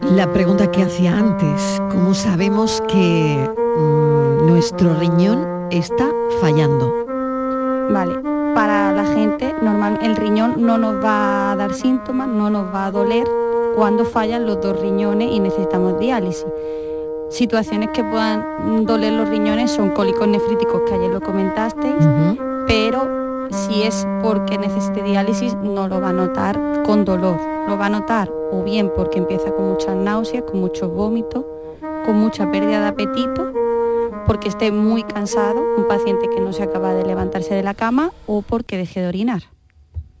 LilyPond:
\new Staff \with { instrumentName = "bassoon" } { \time 4/4 \tempo 4 = 51 f4 g4 a4 ais4 | f4 ais4 c'4 d'4 | dis'4 c'4 gis4 ais4 | dis2. dis'4 |
d'4 ais4 dis'8 d'8 c'4 | g2 c'8 d'8 dis'4 | dis2. dis'8 d'8 | c'8 ais8 gis4 ais4 dis4 | }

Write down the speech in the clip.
La pregunta que hacía antes, ¿cómo sabemos que Mm, nuestro riñón está fallando. Vale, para la gente normal el riñón no nos va a dar síntomas, no nos va a doler cuando fallan los dos riñones y necesitamos diálisis. Situaciones que puedan doler los riñones son cólicos nefríticos, que ayer lo comentasteis, pero si es porque necesite diálisis no lo va a notar con dolor, lo va a notar o bien porque empieza con muchas náuseas, con muchos vómitos, con mucha pérdida de apetito porque esté muy cansado, un paciente que no se acaba de levantarse de la cama o porque deje de orinar.